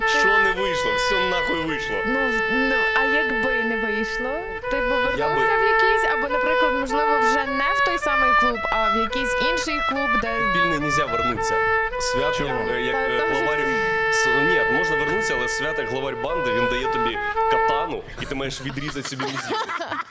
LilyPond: \new Staff \with { instrumentName = "oboe" } { \time 4/4 \tempo 4 = 107 a'4 b'2 a'4~ | a'1~ | a'16 b'4 a'2 b'8.~ | b'16 a'4 cis''4 d''4 e''8.~ |
e''16 b'4 e''8 d''8 cis''4 d''8 e''16~ | e''16 a'4 b'4 a'4.~ a'16~ | a'1~ | a'4 b'4 a'8 gis'8 a'4 | }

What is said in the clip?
Що не вийшло? Все нахуй вийшло. Ну, ну, а якби не вийшло, ти би вернувся би- в якийсь, або, наприклад, можливо, вже не в той самий клуб, а в якийсь інший клуб, де Підпільний нельзя вернутися. Свят, Чого? як, е, як Та- е, там же главарь. С- Ні, можна вернутися, але свят як главарь банди, він дає тобі катану, і ти маєш відрізати собі мізинець.